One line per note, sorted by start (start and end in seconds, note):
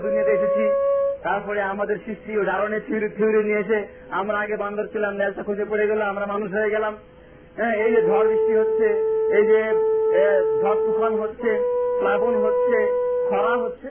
0.00 1.17 C#5
1.17 7.77 B4
7.78 11.38 A4
11.38 13.78 B4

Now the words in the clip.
দুনিয়াতে এসেছি। তারপরে আমাদের সৃষ্টি ও ধারণে থিওরি থিওরি নিয়ে এসে আমরা আগে বান্দর ছিলাম নেলটা খুঁজে পড়ে গেল, আমরা মানুষ হয়ে গেলাম। হ্যাঁ এই যে ঝড় বৃষ্টি হচ্ছে, এই যে ঝড় তুফান হচ্ছে, প্লাবন হচ্ছে, খরা হচ্ছে,